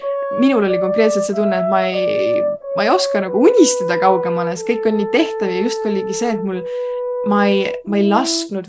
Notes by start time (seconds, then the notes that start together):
0.00 C#5
0.67 D5
1.32 E5
1.92 D5
2.61 C#5
3.25 B4
4.55 A4
6.52 B4
7.84 E4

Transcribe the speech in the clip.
minul oli konkreetselt see tunne, et ma ei, ma ei oska nagu unistada kaugemale, sest kõik on nii tehtav ja justkui oligi see, et mul, ma ei, ma ei lasknud